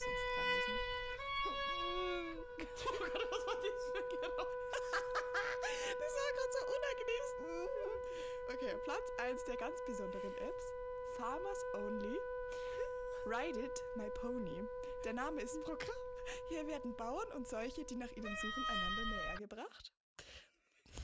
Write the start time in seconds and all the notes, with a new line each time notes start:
0.00 B4
1.18 C#5
2.35 B4
18.24 D#5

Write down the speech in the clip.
sonst zu lang gewesen. Oh Gott, was war das für Geräusch? Das war gerade so unangenehm. Okay, Platz 1 der ganz besonderen Apps. Farmers Only. Ride It, My Pony. Der Name ist Programm. Hier werden Bauern und solche, die nach ihnen suchen, einander näher gebracht.